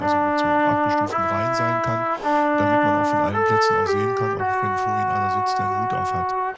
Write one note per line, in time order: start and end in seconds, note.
0.00 1.09 D4
1.11 2.20 E4
2.23 3.32 D4
3.33 3.86 A4
3.86 4.38 G4
4.38 6.56 F#4